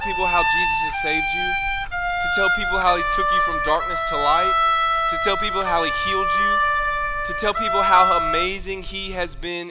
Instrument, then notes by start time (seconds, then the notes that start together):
oboe
0.00 A5
0.92 G5
1.91 F5
2.86 D5
3.78 E5
5.65 D5
7.53 E5